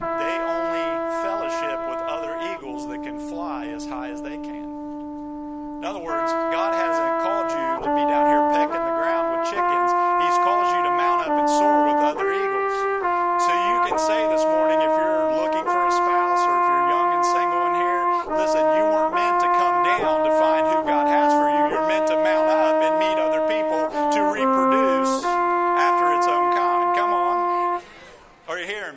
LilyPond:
\new Staff \with { instrumentName = "trombone" } { \time 4/4 \tempo 4 = 69 e'2. d'4~ | d'2. e'4~ | e'4 d'4 e'4 f'4~ | f'4 d'4 g'4 f'4 |
dis'2 f'2~ | f'4 dis'4 f'4 dis'4 | d'4 dis'2~ dis'8 d'8 | c'4 f'2. | }